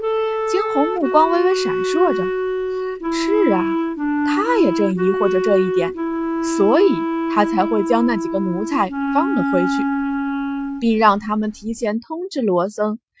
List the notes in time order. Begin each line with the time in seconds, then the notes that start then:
0.00 A4
1.01 F#4
3.00 E4
3.96 D4
4.42 E4
4.95 F#4
5.93 E4
8.88 C#4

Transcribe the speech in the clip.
惊鸿目光微微闪烁着。是啊，他也正疑惑着这一点，所以他才会将那几个奴才放了回去，并让他们提前通知罗僧